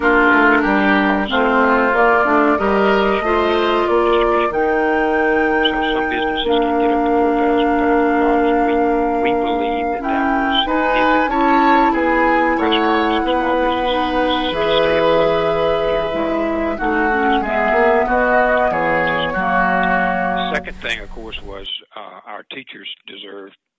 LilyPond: <<
  \new Staff \with { instrumentName = "flute" } { \time 4/4 \tempo 4 = 93 ais'2 c''4 d''4 | dis''2 d''4 g''4~ | g''2 f''2~ | f''2.~ f''8 g''8~ |
g''8 gis''4 a''4 gis''4 fis''8~ | fis''2~ fis''8 e''4.~ | e''2 fis''4 e''4 | dis''4 cis''2. | }
  \new Staff \with { instrumentName = "oboe" } { \time 4/4 f'4 g'4 f'2 | ais'4 c''4 ais'2~ | ais'1~ | ais'1~ |
ais'8 b'4 cis''4 gis'4 cis''8~ | cis''8 b'2.~ b'8~ | b'2 fis'4 gis'4 | fis'4 gis'4 fis'2 | }
  \new Staff \with { instrumentName = "clarinet" } { \time 4/4 d'2 c'4 ais8 d'8 | g'4 f'2 dis'4~ | dis'2 d'2~ | d'2.~ d'8 cis'8~ |
cis'8 dis'4 e'2~ e'8~ | e'4. dis'4 gis'4.~ | gis'4 e'4 dis'8 cis'8 b4~ | b2 ais2 | }
  \new Staff \with { instrumentName = "bassoon" } { \time 4/4 ais8 a8 g4 a4 ais8 a8 | g4 a4 ais4 dis4~ | dis2 ais2~ | ais2.~ ais8 e'8~ |
e'8 dis'4 cis'4 b4 a8~ | a8 b2 e4.~ | e4 gis4 a4 gis8 ais8 | b4 e4 fis2 | }
>>